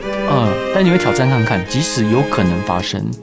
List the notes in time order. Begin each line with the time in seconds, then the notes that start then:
0.00 G3 G4 B4 D5
0.41 C4 C5 D#5
0.83 D4 F4 A#4 F5
1.23 D#4 G5
1.65 G#3 C5 G#5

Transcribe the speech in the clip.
嗯，但你会挑战看看，即使有可能发生，